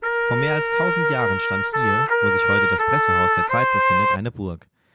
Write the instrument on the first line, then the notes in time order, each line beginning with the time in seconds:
trumpet
0.02 A#4
1.72 A4
2.09 A#4
2.78 A4
3.49 C5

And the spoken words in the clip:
Vor mehr als tausend Jahren stand hier, wo sich heute das Pressehaus der Zeit befindet, eine Burg.